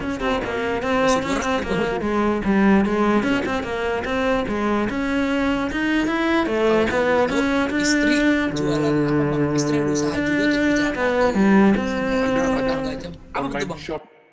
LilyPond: \new Staff \with { instrumentName = "cello" } { \time 4/4 \tempo 4 = 148 cis'8 c'8 ais4 c'4 cis'8 c'8 | ais4 gis4 g4 gis4 | cis'8 c'8 ais4 c'4 gis4 | cis'2 dis'4 e'4 |
a4 b4 cis'4 d'4~ | d'4 d2.~ | d4 d'2 b4 | g4 c'2. | }